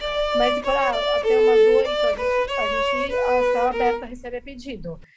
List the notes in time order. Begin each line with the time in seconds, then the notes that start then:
0.00 D5
0.64 C#5
0.93 D5
1.23 A4
1.84 D5
2.17 B4
2.47 C#5
3.09 B4
3.71 A#4